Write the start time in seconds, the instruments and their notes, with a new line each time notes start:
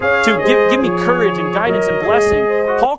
0.00 tuba C#4, trombone G#4, horn C#5, trumpet F5
0.38 tuba G#3, horn C5, trumpet D#5
0.81 tuba F3, horn C#5, trumpet C#5
1.63 tuba F#3, trombone A#4, trumpet D#5
2.02 tuba G#3, trombone G#4
2.47 horn C5
2.67 trombone F#4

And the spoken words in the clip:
to give, give me courage and guidance and blessing. Paul